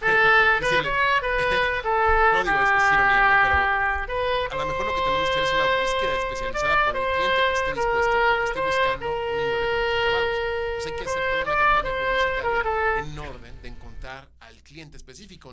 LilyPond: \new Staff \with { instrumentName = "oboe" } { \time 4/4 \tempo 4 = 147 a'4. b'8 cis''4 b'4~ | b'8 a'4. g'2~ | g'2 b'4 c''4~ | c''1 |
d''4 c''2 ais'4~ | ais'4 c''4 ais'2~ | ais'2. c''4 | d''4 c''4. ais'8 a'4 | }